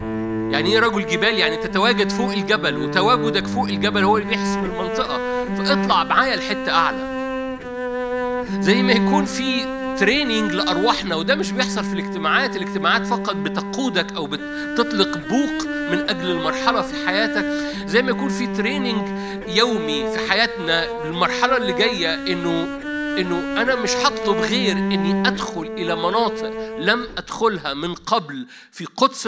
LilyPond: \new Staff \with { instrumentName = "cello" } { \time 4/4 \tempo 4 = 71 a,4 a4 g4 d4 | g,4 g8 a8 b8 g8 c'4~ | c'4 b4 g4 c'4 | d'4 g2.~ |
g4 d'4 dis'8 d'8 c'4 | d'4 g2 a4 | ais4 b4 cis'4 d'8 cis'8 | b8 a8 g4 a2 | }